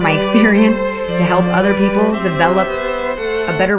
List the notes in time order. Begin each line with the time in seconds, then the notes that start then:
0.00 G3 G4 B4 D5
0.52 A4 C5
1.07 F3 D5
1.59 G3 G4 B4
2.10 C4 C5 E5
2.66 B3
3.16 A3 A4 F#5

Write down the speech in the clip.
my experience to help other people develop a better